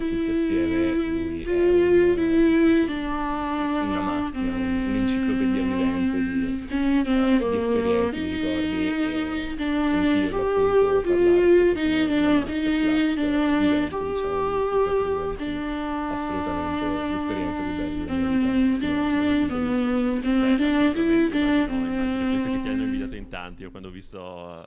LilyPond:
\new Staff \with { instrumentName = "viola" } { \time 4/4 \tempo 4 = 83 e'2 f'4 e'4 | d'2 c'2~ | c'4~ c'16 cis'8 c'8 ais4 dis'8.~ | dis'4~ dis'16 d'4 g'4 f'8.~ |
f'16 dis'8 d'8 dis'4 d'4 g'8.~ | g'4~ g'16 d'2~ d'8.~ | d'4 c'4 d'4 b4 | c'8 d'8 e'8 d'8 c'2 | }